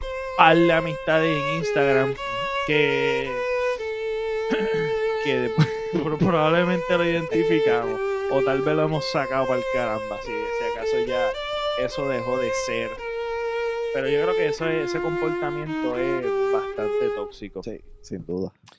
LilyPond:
\new Staff \with { instrumentName = "violin" } { \time 4/4 \tempo 4 = 111 c''2 cis''4 gis'4 | cis''4 ais'4 b'4 a'4~ | a'2.~ a'8 b'8~ | b'4. a'4 g'4.~ |
g'8 c''2~ c''8 ais'4 | a'8 c''8 d''4 c''2 | ais'2 a'4 f'4~ | f'4 dis'8 f'8 g'4 gis'4 | }